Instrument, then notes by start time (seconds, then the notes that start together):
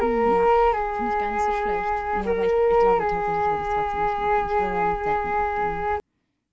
flute
0.00 A#4
0.72 G#4
2.25 A#4
2.99 G#4